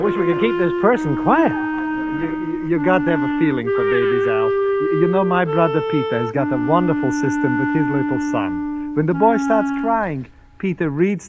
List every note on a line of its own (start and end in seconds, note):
0.00 0.90 F4
0.90 2.72 D#4
2.73 3.63 D4
3.63 5.43 G4
5.43 6.33 A4
6.33 9.06 D4
9.09 10.00 C#4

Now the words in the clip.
wish we could keep this person quiet. You, you, you got to have a feeling for babies, Al. You, you know, my brother Peter has got a wonderful system with his little son. When the boy starts crying, Peter reads